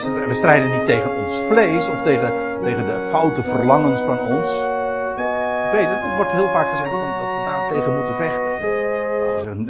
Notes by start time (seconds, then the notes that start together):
0.00 C4 D#4 G#4 D#5
0.87 C#4 F5
1.71 A#3 A#4
2.59 F#3 F#5
3.44 B3 D#4 B4
4.29 A#3 F#4 C#5
5.16 B3 D#5 G#5
6.01 C#4 F4 C#5
6.85 F#3 F#4 A#5
7.72 B3 B4 D#5
8.60 G#3 G#4 C5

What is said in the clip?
we strijden niet tegen ons vlees of tegen, tegen de foute verlangens van ons. Ik weet het, het wordt heel vaak gezegd van dat we daar tegen moeten vechten. Paulus,